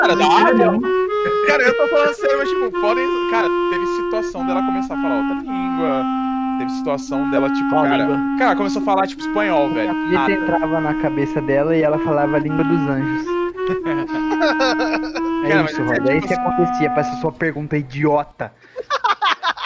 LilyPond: \new Staff \with { instrumentName = "clarinet" } { \time 4/4 \tempo 4 = 111 f'4. fis'8 gis'4 ais'4 | gis'8 fis'8 f'2. | c'4 cis'4 c'2~ | c'4 cis'2.~ |
cis'4 dis'2.~ | dis'2 e'8 dis'8 cis'4 | dis'8 f'8 fis'8 e'8 dis'2 | e'4 dis'8 cis'8 b2 | }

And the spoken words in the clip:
Cara, dá, sério, Cara, eu tô falando sério, mas tipo, podem. Cara, teve situação dela começar a falar outra língua. Teve situação dela, tipo, Qual cara. língua? Cara, começou a falar, tipo, espanhol, O velho. nada. entrava na cabeça dela e ela falava a língua dos anjos. É Cara, isso, é Roger. É tipo isso que assim- acontecia pra essa sua pergunta idiota.